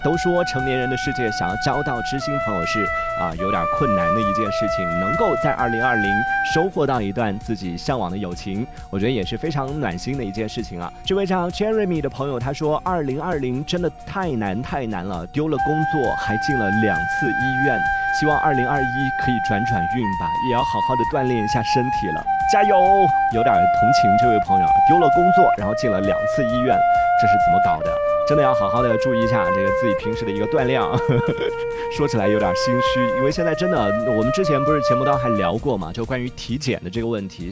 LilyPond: \new Staff \with { instrumentName = "flute" } { \time 4/4 \tempo 4 = 54 fis''2 e''4 d''4 | e''4 g''4 fis''2~ | fis''1~ | fis''2 g''2~ |
g''2 ais''4 gis''4 | g''4 f''4 g''8 f''8 dis''4 | f''4 d''4 c''4 ais'4~ | ais'4 c''4 dis''4 d''4 | }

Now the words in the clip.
都说成年人的世界，想要交到知心朋友是啊有点困难的一件事情。能够在二零二零收获到一段自己向往的友情，我觉得也是非常暖心的一件事情啊。这位叫 Jeremy 的朋友他说：“二零二零真的太难太难了，丢了工作，还进了两次医院。”希望二零二一可以转转运吧，也要好好的锻炼一下身体了，加油！有点同情这位朋友啊，丢了工作，然后进了两次医院，这是怎么搞的？真的要好好的注意一下这个自己平时的一个锻炼啊。说起来有点心虚，因为现在真的，我们之前不是节目当还聊过嘛，就关于体检的这个问题。